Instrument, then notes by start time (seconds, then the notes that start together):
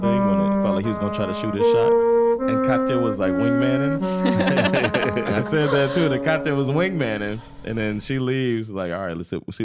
bassoon
0.00 G3
0.82 G#3
1.57 A#3
2.37 C4
3.19 C#4
3.99 F#3
4.79 G#3
5.59 C#3